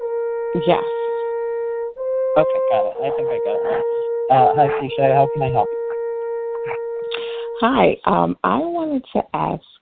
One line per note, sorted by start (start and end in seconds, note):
0.00 1.94 A#4
1.96 2.93 C5
2.95 4.36 A#4
4.36 4.84 A4
4.87 7.74 A#4